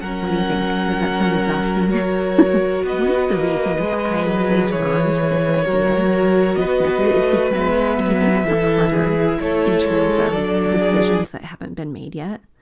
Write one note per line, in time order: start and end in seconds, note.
0.00 2.82 F#3
0.00 1.88 C#4
0.00 2.83 A#4
0.00 1.88 F#5
1.88 3.75 F#4
1.88 2.84 C#5
2.83 3.29 B3
2.83 5.64 B4
2.83 4.71 D#5
3.29 3.75 A#3
3.79 4.26 G#3
3.79 5.65 G#4
4.26 4.70 F#3
4.70 5.63 E3
4.70 6.55 C#5
5.65 6.56 F#3
5.65 7.52 F#4
5.65 6.59 A#4
6.55 7.03 B3
6.55 8.45 B4
6.55 7.49 D#5
7.04 7.51 A3
7.52 7.98 G#3
7.52 8.46 B3
7.52 9.40 E5
7.98 8.44 F#3
8.44 9.38 E3
8.44 10.34 E4
8.44 8.91 A4
8.91 9.38 G#4
9.40 9.84 A3
9.40 10.79 A4
9.40 10.32 C#5
9.84 10.31 G#3
10.31 11.24 F#3
10.31 11.25 D4
10.31 11.25 D5
10.79 11.25 G#4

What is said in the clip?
What do you think? Does that sound exhausting? one of the reasons I am really drawn to this idea, this method, is because if you think about clutter in terms of decisions that haven't been made yet,